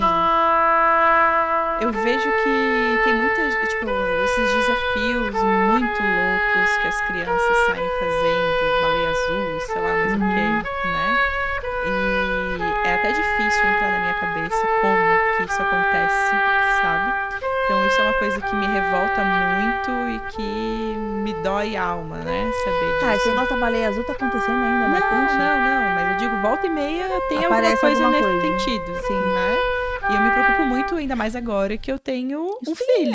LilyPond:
\new Staff \with { instrumentName = "oboe" } { \time 4/4 \tempo 4 = 62 e'2 a'2 | b'4. a'8 gis'4. ais'8 | b'2 a'8 gis'8 cis''4 | b'4 gis'2 a'4 |
g'2 c''4 g'4~ | g'4 a'2 b'4~ | b'4 g'2. | c''2 b'4 g'4 | }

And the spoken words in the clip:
Sim. Eu vejo que tem muitas, tipo, esses desafios muito loucos que as crianças saem fazendo, baleia azul, sei lá, mas o quê, né? E é até difícil entrar na minha cabeça como que isso acontece, sabe? Então isso é uma coisa que me revolta muito e que me dói a alma, né? Saber disso. Tá, esse negócio da baleia azul tá acontecendo ainda Não, bastante? não, não, mas eu digo, volta e meia tem alguma Aparece coisa alguma nesse coisa. sentido, Sim. né? E eu me preocupo muito, ainda mais agora que eu tenho um Sim, filho.